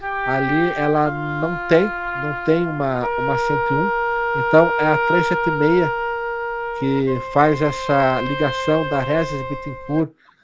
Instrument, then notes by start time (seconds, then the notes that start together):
oboe
0.00 G4
1.03 F4
3.01 A#4
7.06 C5